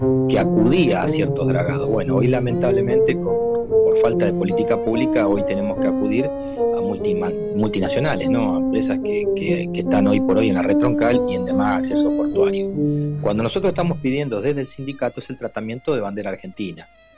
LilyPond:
\new Staff \with { instrumentName = "tuba" } { \time 4/4 \tempo 4 = 146 c4 f4. dis8 cis8 c8 | cis4 c4 f8 g8 a8 f8 | ais4 a4 f4 ais4 | dis'4 cis'4 c'4 cis'4 |
ais4 gis2 cis'4 | c'2 gis8 g8 f4 | c'2 d'4 b4 | c'4 d'4 g4 d4 | }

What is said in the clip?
que acudía a ciertos dragados. Bueno, hoy lamentablemente por, por, falta de política pública, hoy tenemos que acudir a multinacionales, ¿no? a empresas que, que, que, están hoy por hoy en la red troncal y en demás acceso portuario. Cuando nosotros estamos pidiendo desde el sindicato es el tratamiento de bandera argentina.